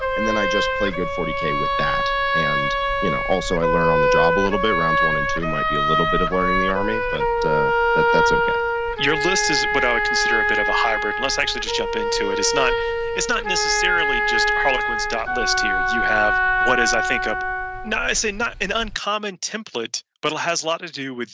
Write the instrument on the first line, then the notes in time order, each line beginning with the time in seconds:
oboe
0.00 C5
0.91 C#5
3.61 B4
4.50 C#5
5.41 D#5
6.31 C#5
6.74 B4
7.18 A#4
8.96 G#4
11.66 A#4
13.44 G#4
15.25 F#4